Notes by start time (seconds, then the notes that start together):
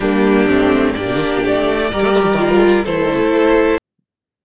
0.00 G3 A#3 D4 G4
0.48 A3 C4
0.93 A#3 D4 G4 D5
1.44 A3
1.91 G3 G4 A#4
2.37 F4
2.84 A3 E4 A4 C5